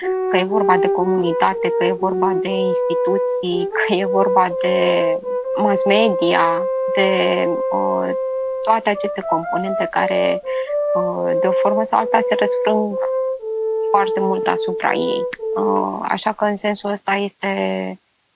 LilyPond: \new Staff \with { instrumentName = "horn" } { \time 4/4 \tempo 4 = 121 fis'4 g'4 fis'8 b'8 ais'4 | fis'4 b'2 g'8 a'8 | b'4 c''4. b'8 c''4~ | c''1~ |
c''2 d''8 e''8 f''8 e''8 | d''4 c''8 d''4 c''4. | b'2 c''4 a'4~ | a'2 b'4 a'4 | }